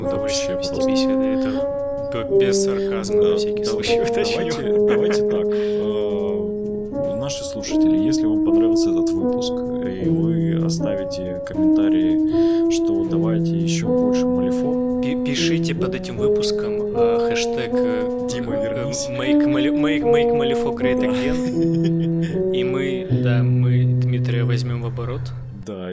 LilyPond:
\new Staff \with { instrumentName = "tuba" } { \time 4/4 \tempo 4 = 78 cis'4 c'4 cis'4 g4 | gis4 ais4 gis2~ | gis4 cis'4 dis'4 e'4 | b4 e4 cis'4 dis'4 |
e'4 e4 b2 | e8 fis8 gis4 ais4 b4 | cis'4 d'4 ais4 b4 | e4 fis4 b,2 | }